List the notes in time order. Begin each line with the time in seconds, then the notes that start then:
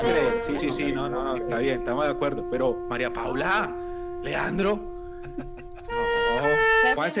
0.00 A#3
0.53 F4
5.88 A#4
6.42 A4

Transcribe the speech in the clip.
cree, sí, sí, sí, no, no, no, está bien, estamos de acuerdo, pero María Paula, Leandro, no, ¿Qué Juanse,